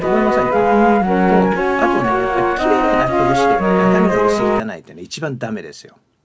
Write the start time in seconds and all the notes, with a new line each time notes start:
0.00 B3 F#4 B4 D#5
0.50 G#3 G#4 F5
1.00 F#3 C#4 A#4 F#5
1.43 G#5
1.54 C#4 F#4 C#5
1.78 F4
2.02 A#3 F#4 F#5
2.31 F4
2.57 C4 D#4 D#5
3.07 C#4 F4 F5
3.34 G#4 C#5
3.59 F#3 A#4 D#5
4.09 G#3 G#4 C5
4.36 F#4 A#4